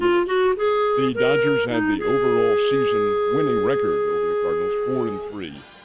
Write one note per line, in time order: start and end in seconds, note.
0.00 0.26 F4
0.26 0.54 F#4
0.56 1.12 G#4
1.14 1.69 A#4
1.69 1.97 D#4
1.97 5.33 G#4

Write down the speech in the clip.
Louis. The Dodgers have the overall season winning record over the Cardinals, four and three.